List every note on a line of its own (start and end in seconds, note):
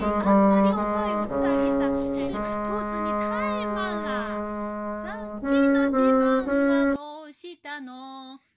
0.00 0.24 G#3
0.24 0.75 G3
0.75 1.26 G#3
1.28 2.31 C#3
2.32 5.41 G#3
5.41 5.91 C#4
5.91 6.43 C4
6.46 6.96 C#4